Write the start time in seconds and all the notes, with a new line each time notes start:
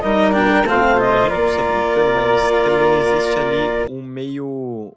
0.00 G3 D#4 A#4 D#5
0.32 D4 G5
0.63 A3 C4 F5
0.69 C5
0.97 F4 D#5
1.29 A#3 A#4 D5